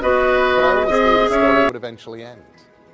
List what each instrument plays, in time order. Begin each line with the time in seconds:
0.00 bassoon B3, clarinet F#4, oboe B4, flute D#5
0.86 bassoon C4, clarinet G#4, oboe D#5
1.29 bassoon C#4, oboe C#5, flute E5